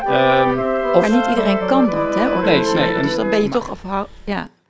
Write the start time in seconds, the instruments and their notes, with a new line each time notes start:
0.00 bassoon B3, clarinet G4, oboe D5, flute G5
0.55 bassoon C4, oboe C5, flute E5
0.82 bassoon B3
1.09 bassoon A3, clarinet A4, flute F5
1.35 bassoon G3, flute E5
1.59 bassoon F#3, flute D5
1.87 bassoon G#3, clarinet E4, oboe B4
2.39 bassoon A3, flute C5
2.65 oboe A4
2.90 bassoon E3, flute B4
3.20 oboe G#4